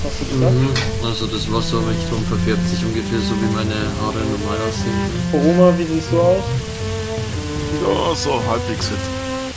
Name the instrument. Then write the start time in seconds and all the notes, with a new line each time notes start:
cello
0.00 A3
1.47 E3
2.20 F3
2.92 G3
3.66 C3
4.39 A3
4.74 G3
5.12 F3
5.87 A#3
6.58 A3
7.34 D3
8.03 B3
8.81 C4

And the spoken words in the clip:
hast du gesagt. Mhm. Also das Wasser um mich drum verfärbt sich ungefähr so, wie meine Haare normal aussehen. Ne? Koroma, wie siehst du aus? Ja, so halbwegs hit.